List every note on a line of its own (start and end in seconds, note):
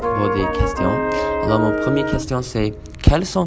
0.00 0.74 A#3
0.00 0.38 F4
0.00 0.76 A#4
0.00 0.76 C#5
0.40 0.55 D#4
0.55 0.73 C#4
0.76 1.12 C4
0.76 2.24 D#4
0.76 2.24 G#4
0.76 1.47 C5
1.12 1.48 C#4
1.47 2.22 D#4
1.47 2.21 A#4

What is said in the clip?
propos des questions. Alors, mon première question, c'est quels sont